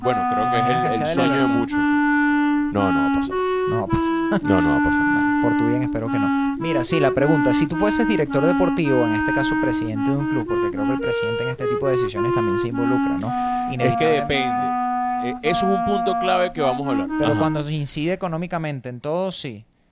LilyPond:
\new Staff \with { instrumentName = "clarinet" } { \time 4/4 \tempo 4 = 109 b2 cis'4 d'4~ | d'4 cis'4 fis'4 e'4 | d'2. cis'4 | e'8 fis'8 d'4 dis'4 cis'4 |
dis'2 cis'8 dis'8 f'8 cis'8 | ais'4 gis'8 fis'8 f'4 cis'4 | b4 ais4 b2 | ais2 b8 cis'8 dis'4 | }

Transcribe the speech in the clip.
Bueno, creo ¿Te que es el, que sueño de muchos. No, no va a pasar. No va a pasar. No, no va a pasar. Bueno, por tu bien espero que no. Mira, sí, la pregunta, si tú fueses director deportivo, en este caso presidente de un club, porque creo que el presidente en este tipo de decisiones también se involucra, ¿no? Es que depende. Eh, eso es un punto clave que vamos a hablar. Pero Ajá. cuando incide económicamente en todo, sí.